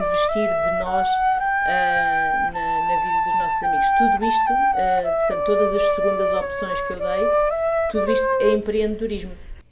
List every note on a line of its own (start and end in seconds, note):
0.00 0.28 D5
0.28 0.83 E5
0.84 1.39 F#5
1.39 2.50 G5
2.53 3.62 A5
3.62 4.18 G5
4.21 4.46 A5
4.46 4.72 G5
4.72 5.00 F#5
5.03 5.30 E5
5.30 6.40 D5
6.40 6.95 C#5
6.99 7.50 D5
7.50 7.92 E5
7.94 8.05 D5
8.05 8.61 C5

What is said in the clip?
investir de nós uh, na, na, vida dos nossos amigos. Tudo isto, uh, portanto, todas as segundas opções que eu dei, tudo isto é empreendedorismo.